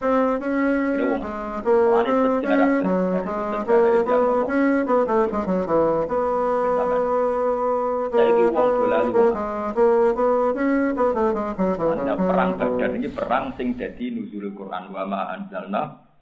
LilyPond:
\new Staff \with { instrumentName = "bassoon" } { \time 4/4 \tempo 4 = 148 c'4 cis'2 gis4 | ais4 c'4 cis'4 fis4 | gis4 ais4 b4 cis'4 | b8 a8 gis8 fis8 e4 b4~ |
b1 | ais4 b4. ais8 gis4 | ais4 b4 cis'4 b8 a8 | gis8 fis8 e8 cis8 fis4 b,4 | }